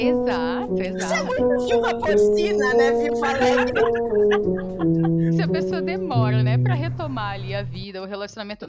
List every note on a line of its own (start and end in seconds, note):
0.00 0.68 B3
0.68 1.36 F#3
1.37 1.69 B3
1.69 2.03 A#3
2.06 2.70 G#3
2.70 3.38 A#3
3.38 3.72 B3
3.75 4.09 A#3
4.09 4.43 G#3
4.45 4.79 F#3
4.79 5.46 E3
5.46 6.14 F#3
6.14 6.82 B2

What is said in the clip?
Exato, Isso é exato. muito Viúva Porcina, né, Viúva Alegre? Se a pessoa demora, né, pra retomar ali a vida, o relacionamento.